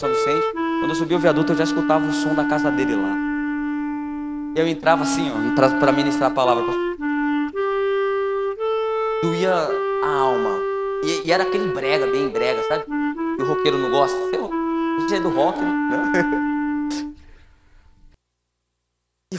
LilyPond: \new Staff \with { instrumentName = "clarinet" } { \time 4/4 \tempo 4 = 112 a'4 e'4 d'2~ | d'1~ | d'4 cis'4 d'2 | f'4 d'4 g'2 |
a'2 g'2~ | g'4 fis'4 g'4 a'4 | d'8 e'8 fis'2 e'4~ | e'4 d'2. | }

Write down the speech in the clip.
São Vicente. Quando eu subi o viaduto, eu já escutava o som da casa dele lá. E eu entrava assim, ó, para ministrar a palavra. Pastor. Doía a alma. E, e, era aquele brega, bem brega, sabe? Que o roqueiro não gosta. Você é do rock, né? E